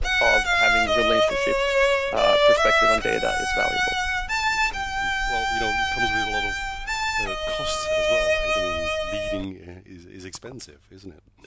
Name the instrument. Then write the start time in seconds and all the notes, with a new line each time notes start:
violin
0.04 F#5
0.45 F5
0.86 D#5
1.29 C#5
2.16 D5
2.57 E5
3.01 F#5
4.28 A5
4.73 G5
6.86 A5
7.25 D#5